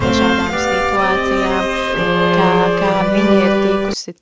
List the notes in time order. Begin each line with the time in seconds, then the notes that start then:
0.00 A3 C4 C5 F5
0.49 B3 G4 D5
0.97 C4 D#5
1.49 C5
1.96 F3 G#4 D5
2.93 G3 G4 B4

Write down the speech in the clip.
dažādām situācijām, kā, kā viņa ir tikusi